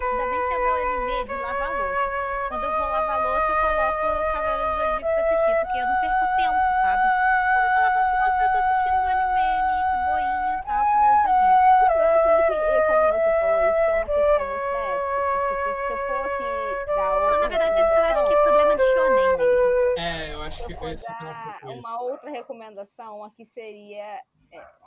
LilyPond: \new Staff \with { instrumentName = "flute" } { \time 4/4 \tempo 4 = 96 b'2 cis''2 | dis''1 | e''4 fis''2.~ | fis''1~ |
fis''4 gis''4 fis''4 e''4 | dis''4 e''4. d''8 cis''4~ | cis''2. d''4 | e''4 d''4 c''4 b'4 | }